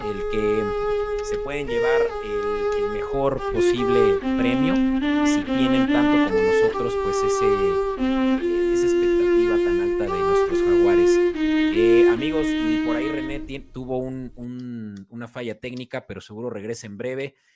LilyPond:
\new Staff \with { instrumentName = "viola" } { \time 4/4 \tempo 4 = 143 gis'1 | ais'4 gis'2. | g'8 f'8 g'4 c'2 | d'4 c'4 d'4 a'4 |
g'2. c'4 | f'1 | g'4 f'2 dis'4 | f'4 dis'2. | }